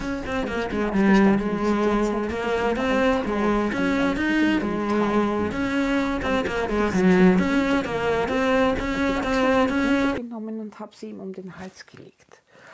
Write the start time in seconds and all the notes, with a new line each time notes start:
0.00 C#4
0.26 C4
0.47 A#3
0.71 G#3
0.92 G3
1.38 G#3
2.30 A#3
2.76 C4
3.25 G#3
3.72 C#4
4.16 D#4
4.61 G#3
5.51 C#4
6.22 C4
6.47 A#3
6.69 G#3
6.93 F#3
7.38 C#4
7.84 A#3
8.28 C4
8.79 C#4
9.23 C4
9.68 C#4